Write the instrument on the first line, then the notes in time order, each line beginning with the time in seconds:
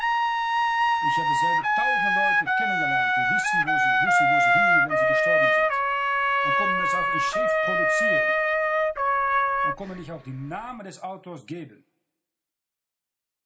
trumpet
0.00 A#5
1.63 G#5
2.45 F#5
3.43 G#5
3.66 F#5
4.06 F5
4.89 D#5
5.69 C#5
7.32 D#5
8.96 C#5